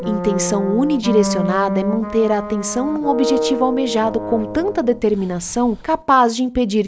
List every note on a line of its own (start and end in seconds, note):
0.00 1.00 F3
1.02 2.00 G3
2.00 3.00 G#3
3.00 4.00 D#3
4.00 5.00 G#2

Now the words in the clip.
Intenção unidirecionada é manter a atenção num objetivo almejado com tanta determinação capaz de impedir